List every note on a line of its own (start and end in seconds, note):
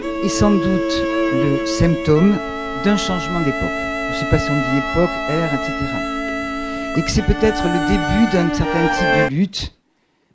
0.00 7.14 A3
0.00 2.15 E4
0.00 8.58 A4
0.00 2.15 C#5
2.15 7.16 C#4
2.15 7.15 E5
7.15 9.29 D4
7.15 8.61 D4
7.15 8.58 F#5
8.59 8.96 A#3
8.59 8.94 A#4
8.59 9.29 G5
8.95 9.29 A3
8.95 9.29 C5